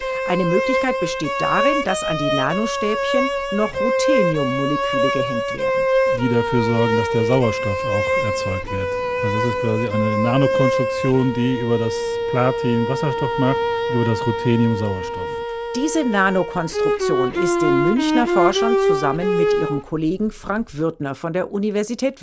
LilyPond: \new Staff \with { instrumentName = "violin" } { \time 4/4 \tempo 4 = 97 c''2 cis''4 dis''4 | cis''2 c''4 cis''4~ | cis''4 c''4 ais'2 | c''2 b'2 |
c''2 ais'2~ | ais'1~ | ais'2. gis'8 fis'8 | f'4 dis'8 f'8 g'4 gis'4 | }